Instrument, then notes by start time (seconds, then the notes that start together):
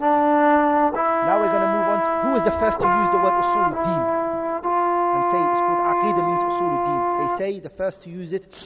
trombone
0.00 D4
0.95 E4
2.82 F4
3.72 E4
4.63 F4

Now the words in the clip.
Now we're going to move on. To, who was the first to use the word usuluddin? And say it's called aqidah means usuluddin. They say the first to use it